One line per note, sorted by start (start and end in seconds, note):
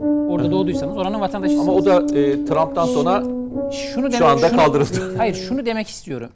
0.00 0.70 D4
0.71 1.41 C#4
1.41 2.46 D4
2.48 2.81 C#4
2.81 3.50 B3
3.54 4.18 C#4
4.18 4.88 A#3
4.90 5.57 F#3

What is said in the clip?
Orada doğduysanız oranın vatandaşısınız. Ama o da e, Trump'tan sonra şunu şu anda şunu- kaldırıldı. Hayır şunu demek istiyorum.